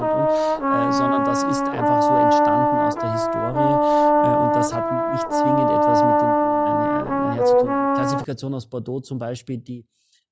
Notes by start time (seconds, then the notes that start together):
0.00 D#4
0.59 C#4
1.79 D4
2.95 E4
3.53 D4
4.70 E4
5.29 D4
7.08 C#4
7.36 B3
7.64 C#4